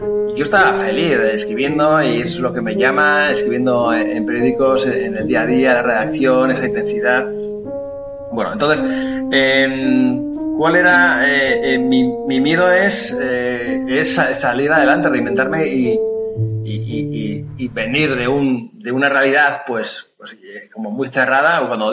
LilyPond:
\new Staff \with { instrumentName = "tuba" } { \time 4/4 \tempo 4 = 110 gis4 g4 gis4 dis4 | f4 g4 gis4 dis'4 | ais8 gis8 g8 dis8 ais4 dis4 | gis2 cis'2 |
c'2 d'4 dis'4 | c'4 ais2. | b4 c'4 cis'4 d'4 | g4 a4 a,4 d4 | }